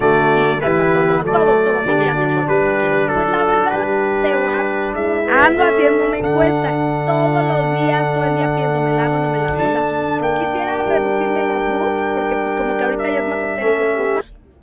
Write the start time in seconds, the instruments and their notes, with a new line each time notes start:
0.00 tuba D3, trombone A3, horn F#4, trumpet D5
0.60 tuba E3, trombone E4, horn G4, trumpet B4
1.22 tuba F#3, trombone A3, horn A4, trumpet D5
1.85 tuba D3, trombone D4, horn G4
2.13 horn F#4
2.46 tuba G3, horn G4, trumpet B4
3.08 tuba F#3, trumpet A4
3.14 horn A4
3.70 tuba G3, horn G4, trumpet B4
4.93 tuba G#3, horn E4, trumpet E5
5.24 trombone B3
5.56 tuba A3, trombone C#4, horn A4
6.19 tuba D3, trombone D4, trumpet F#5
9.58 tuba D4, trumpet A5
10.20 tuba A#3, trumpet G5
10.53 horn A#4
10.86 tuba G3
12.98 trumpet E5
13.60 tuba A3, trombone C#4, horn A4
13.94 horn G4